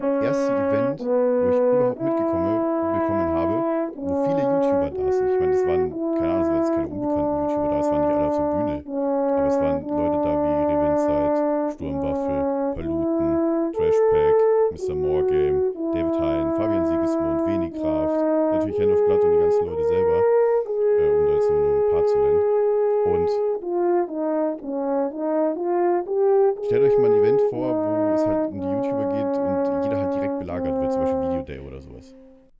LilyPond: \new Staff \with { instrumentName = "horn" } { \time 4/4 \tempo 4 = 61 cis'4 b4 e'2 | cis'4 fis'4 e'4 d'4~ | d'4 cis'4 d'2 | cis'4 e'4 a'4 fis'4 |
e'2 dis'4 gis'4 | ais'4 gis'2. | f'8 dis'8 cis'8 dis'8 f'8 g'8 gis'4 | dis'4 cis'2 c'4 | }